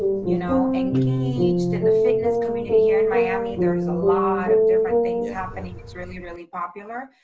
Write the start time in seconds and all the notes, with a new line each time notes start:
0.00 G3
0.25 F3
0.48 C4
0.91 C3
1.38 F3
1.81 A3
2.22 A#3
2.69 A3
3.12 A#3
3.57 F3
4.01 G3
4.46 A3
4.89 A#3